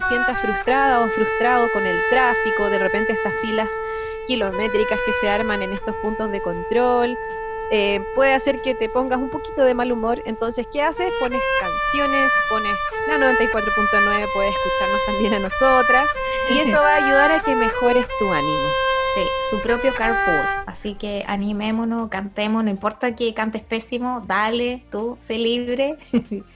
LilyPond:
\new Staff \with { instrumentName = "oboe" } { \time 4/4 \tempo 4 = 93 fis'8 g'8 a'2.~ | a'2. b'4~ | b'4 a'2.~ | a'1~ |
a'4 ais'8 c''8 d''2 | a'4 d''4 c''2 | d''4 c''4 g'4 a'8 b'8 | c''2~ c''8 b'8 g'4 | }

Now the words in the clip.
sientas frustrada o frustrado con el tráfico, de repente estas filas kilométricas que se arman en estos puntos de control, eh, puede hacer que te pongas un poquito de mal humor. Entonces, ¿qué haces? Pones canciones, pones la 94.9, puedes escucharnos también a nosotras y eso va a ayudar a que mejores tu ánimo. Sí, su propio carpool. Así que animémonos, cantemos, no importa que cantes pésimo, dale, tú, sé libre